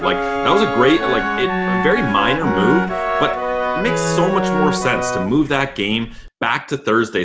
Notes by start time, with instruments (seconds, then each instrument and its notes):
0.00 cello C#4, trombone G#4, oboe C#5, clarinet F5
0.95 cello A3, trombone C#4, clarinet F#5
1.21 cello G#3
1.42 cello F#3, trombone F#4, clarinet A5
1.92 cello C#4, clarinet G#5
2.14 trombone F4, oboe B4
2.41 cello F#3, trombone C#4, oboe A#4, clarinet F#5
2.88 cello A#3, trombone F#4, oboe C#5, clarinet E5
3.34 cello B3, oboe B4, clarinet D#5
3.83 cello E3, trombone G#4, clarinet C#5
4.30 cello F#3, trombone F#4, oboe A#4
4.80 cello B2, oboe B4, clarinet D#5